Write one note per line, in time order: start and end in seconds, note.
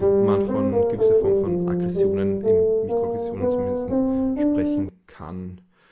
0.00 0.48 G3
0.48 0.72 C4
0.72 0.96 A#3
0.97 1.22 A3
1.22 1.45 G3
1.45 1.94 F3
1.94 2.43 G3
2.43 2.88 A3
2.88 3.37 A#3
3.40 3.89 B3
3.89 4.36 C4
4.36 4.85 D4